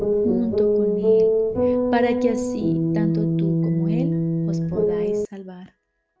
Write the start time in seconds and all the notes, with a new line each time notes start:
0.00 G#3
0.27 F#3
0.51 G#3
1.02 A3
1.55 B3
2.60 E3
4.74 G#3